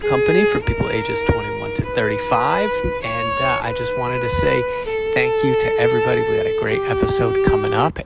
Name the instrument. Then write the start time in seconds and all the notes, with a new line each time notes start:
violin
0.01 G#4
0.61 A#4
1.83 B4
3.01 C#5
3.64 B4
4.85 A4
6.69 G4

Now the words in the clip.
company for people ages 21 to 35. And uh, I just wanted to say thank you to everybody. We got a great episode coming up.